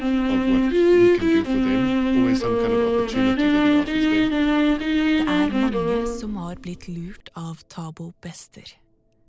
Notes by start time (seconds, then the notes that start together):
0.00 C4
0.71 F4
1.21 E4
1.44 C4
2.40 A#3
3.13 C4
3.37 D4
3.87 D#4
4.30 D4
4.80 D#4
5.26 D4
5.51 C4
5.72 A#3